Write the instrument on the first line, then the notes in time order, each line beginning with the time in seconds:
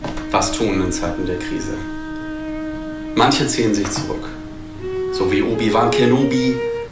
viola
0.00 D#4
4.79 F#4
5.51 G#4
6.19 A#4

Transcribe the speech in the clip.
was tun in Zeiten der Krise? Manche ziehen sich zurück, so wie Obi-Wan Kenobi,